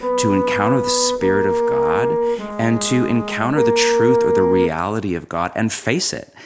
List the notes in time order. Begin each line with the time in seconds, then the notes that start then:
0.00 B3
1.19 A#3
2.37 G#3
3.53 A#3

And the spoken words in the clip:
to encounter the Spirit of God and to encounter the truth or the reality of God and face it.